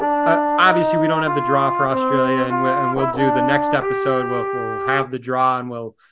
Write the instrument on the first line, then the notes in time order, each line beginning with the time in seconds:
trombone
0.00 D4
0.63 D#4
1.25 F4
1.89 C4
2.49 F4
2.98 E4
3.17 D4
3.81 G4